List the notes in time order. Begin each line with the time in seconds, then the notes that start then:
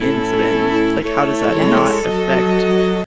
0.00 A2 C#4 E4 A4
1.00 A3 E4 A4 C#5
1.51 G#3
2.03 F#3 F#4 D#5